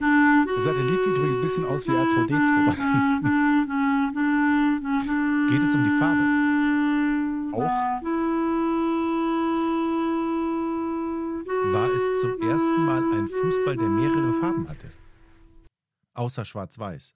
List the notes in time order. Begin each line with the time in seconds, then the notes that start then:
0.01 D4
0.45 F#4
1.85 E4
2.29 D4
2.75 C#4
3.20 D4
3.66 C#4
4.12 D4
4.80 C#4
5.04 D4
7.55 B3
8.01 E4
11.45 F#4
12.37 E4
13.28 F#4
13.74 E4